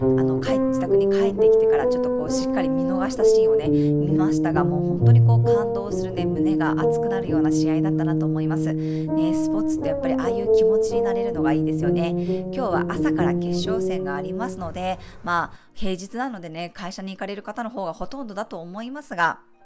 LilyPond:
\new Staff \with { instrumentName = "tuba" } { \time 4/4 \tempo 4 = 132 c4 c'4 g4 a4 | b4 c'2 a4 | d4 dis4 f4 ais,4 | ais4 fis8 f8 dis4 ais4 |
dis1 | dis'4. cis'8 c'8 ais8 a4 | ais4 dis4 f4 fis4 | f8 dis8 f4 fis2 | }